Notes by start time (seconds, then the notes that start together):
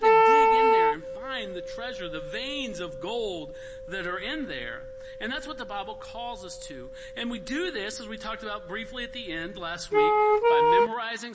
0.01 A4
0.95 C5
9.91 G#4
10.40 A#4